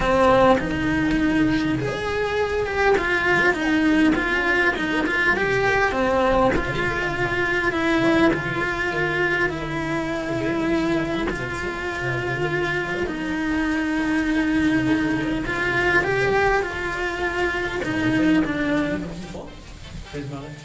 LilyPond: \new Staff \with { instrumentName = "cello" } { \time 4/4 \tempo 4 = 101 c'4 dis'2 gis'4~ | gis'8 g'8 f'4 dis'4 f'4 | dis'8 f'8 g'4 c'4 f'4~ | f'4 e'4 f'2 |
e'2. f'4~ | f'2 dis'2~ | dis'2 f'4 g'4 | f'2 dis'4 d'4 | }